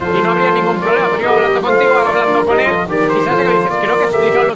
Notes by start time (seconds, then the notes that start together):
0.00 F3 F4 A4 C5
0.80 A#3 A#4 D5
1.22 A3 G4 D#5
1.45 G3
1.64 A3 F4 C5 F5
2.04 A#3 A#4 D5
2.24 D4
2.48 G3 D#4 D#5
2.64 F3 F4 A4
2.87 D#3 G4 A#4 D5
3.09 C5
3.29 F3 F4 A4
3.69 A#3 A#4 D5
4.10 A3 G4 E5
4.33 G3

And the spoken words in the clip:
y no habría ningún problema, pero iba hablando contigo, ahora hablando con él y sabes lo que dices, creo que he explicado lo